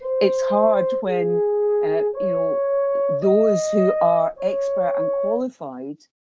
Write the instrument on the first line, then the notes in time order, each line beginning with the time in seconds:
horn
0.00 C5
1.06 G#4
2.14 C#5
3.21 D#5
4.36 C#5